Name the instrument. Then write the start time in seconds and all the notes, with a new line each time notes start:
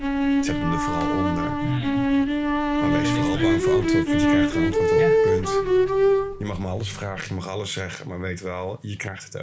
viola
0.00 C#4
0.45 D4
1.82 C#4
2.27 D4
3.38 E4
3.58 F#4
3.83 E4
4.06 D4
4.52 E4
4.72 A4
5.43 G4
5.65 F#4
5.87 G4